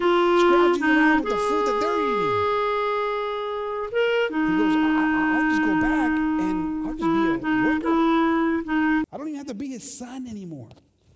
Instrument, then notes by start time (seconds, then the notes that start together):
clarinet
0.00 F4
0.79 D#4
1.22 G#4
3.91 A#4
4.29 D#4
6.98 E4
7.39 D#4
7.81 E4
8.64 D#4